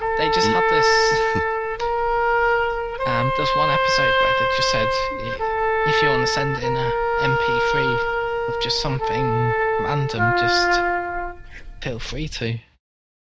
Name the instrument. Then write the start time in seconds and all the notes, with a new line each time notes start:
oboe
0.00 A4
1.79 A#4
2.98 C5
5.39 A4
6.62 A#4
8.98 A4
10.16 F4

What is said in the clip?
they just Mm. had this. Um, there's one episode where they just said, if you want to send in a MP3 of just something random, just feel free to.